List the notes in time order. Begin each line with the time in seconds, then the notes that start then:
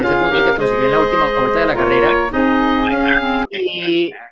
0.00 C#4 F4 G#4 F5
0.28 G4 A#4
0.56 G#3 G#4 C5 D#5
1.72 A#3 F4 A#4 C#5
2.29 C4 D#4 G#4 D#5
2.89 C#4 F5
3.19 C4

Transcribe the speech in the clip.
ese punto que consiguió en la última vuelta de la carrera. Y